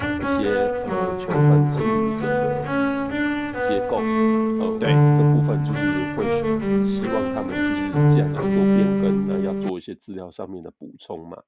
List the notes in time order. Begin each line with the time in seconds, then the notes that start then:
0.00 D4
0.22 C#4
0.44 B3
0.88 F#3
1.33 D3
1.78 A3
2.20 B3
2.66 C#4
3.10 D4
3.54 B3
3.97 A3
4.85 D3
5.74 D4
6.21 A#3
6.42 A3
6.60 G3
7.05 C4
7.51 D4
7.93 D3
8.40 G3